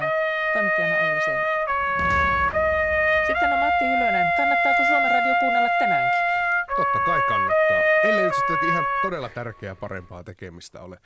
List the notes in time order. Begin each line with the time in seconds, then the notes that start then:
0.00 D#5
1.66 C#5
2.52 D#5
3.34 F5
6.68 C#5
7.48 D#5
8.30 C#5